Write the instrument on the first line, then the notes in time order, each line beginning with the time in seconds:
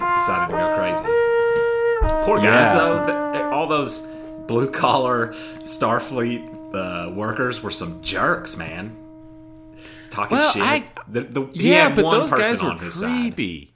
trombone
0.00 F4
0.53 D#4
1.04 A#4
2.03 D#4
2.58 D4
3.58 D#4